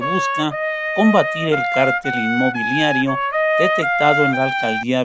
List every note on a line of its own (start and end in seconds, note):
0.00 0.48 C#5
0.50 1.51 D#5
1.51 2.02 F5
2.03 2.54 F#5
2.54 3.04 G#5
3.06 3.31 C#5
3.31 3.82 D#5
3.82 4.32 F5
4.32 4.83 G5